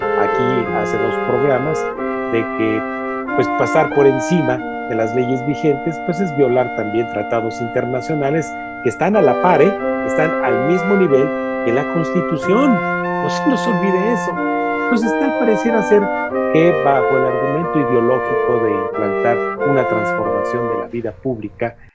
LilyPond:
<<
  \new Staff \with { instrumentName = "trumpet" } { \time 4/4 \tempo 4 = 92 f''2. e''4~ | e''4 f''4 g''4 f''4~ | f''1~ | f''2 g''4 e''4 |
f''4 e''2 f''4 | a''2 f''4 g''4~ | g''8 f''8 dis''4 f''8 dis''8 d''4~ | d''4 e''4 f''4 d''4 | }
  \new Staff \with { instrumentName = "horn" } { \time 4/4 c''1~ | c''4 ais'2.~ | ais'1~ | ais'2 d''4 c''4~ |
c''8 b'8 c''2.~ | c''2 ais'4. c''8 | d''4 c''2 ais'4~ | ais'2 c''4. ais'8 | }
  \new Staff \with { instrumentName = "trombone" } { \time 4/4 a'4 gis'2 g'4~ | g'4 f'4 dis'4 d'4~ | d'1~ | d'2 g'2~ |
g'2. f'4~ | f'2. dis'4 | d'4 g'4 f'2~ | f'4 g'4 f'2 | }
  \new Staff \with { instrumentName = "tuba" } { \time 4/4 gis8 g8 f8 g8 gis8 ais8 c'4~ | c'4 d'4 dis'4 ais4~ | ais1~ | ais2 b4 c'4 |
g4 c'2 f4~ | f2 d'4 dis'4 | b4 c'8 ais8 a4 ais4 | a4 g4 a8 f8 ais4 | }
>>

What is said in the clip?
aquí hace dos programas, de que pues pasar por encima de las leyes vigentes, pues es violar también tratados internacionales que están a la par, ¿eh? están al mismo nivel que la Constitución. No se nos olvide eso. Entonces, tal pareciera ser que bajo el argumento ideológico de implantar una transformación de la vida pública,